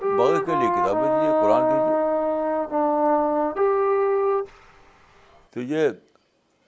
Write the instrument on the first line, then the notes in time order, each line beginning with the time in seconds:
trombone
0.00 G4
0.46 F4
0.90 D#4
2.69 D4
3.55 G4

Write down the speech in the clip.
باغی کے لیے کتابیں دیجیے قرآن دیجیے تو یہ